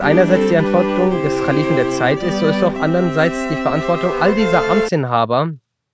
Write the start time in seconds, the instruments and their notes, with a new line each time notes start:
0.00 cello G3, viola B3, violin D4 G4
0.27 viola C4, violin A4
0.55 viola D4, violin G4 B4
1.09 cello C3, viola E4, violin C5
2.16 cello G3, viola B3, violin D5
2.73 cello C4, viola C4, violin E5
3.79 viola G4, violin C5
4.08 cello B3
4.37 cello A3, viola A4, violin F5